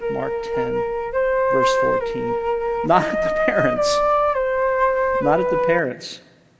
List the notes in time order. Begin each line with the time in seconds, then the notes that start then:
0.00 A#4
1.13 C5
2.00 A#4
2.90 D#5
3.76 D5
4.34 C5
5.21 B4